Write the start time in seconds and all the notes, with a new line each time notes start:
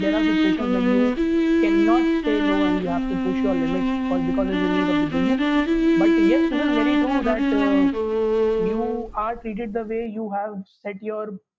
0.00 D#4
0.58 B3
1.17 E4
2.23 D4
2.85 C4
4.52 D4
5.10 C4
5.38 D4
5.66 E4
6.51 D4
7.07 C#4
7.22 B3
7.36 C#4
7.93 A3